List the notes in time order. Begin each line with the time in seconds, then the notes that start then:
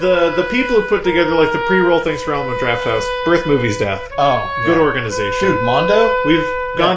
0.00 B4
1.03 A#4
2.06 B4
4.10 C#5
5.09 B4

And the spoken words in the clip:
the the people who put together like the pre-roll things for Alamo Drafthouse, Birth Movies Death, Oh, good yeah. organization. dude, Mondo, We've gone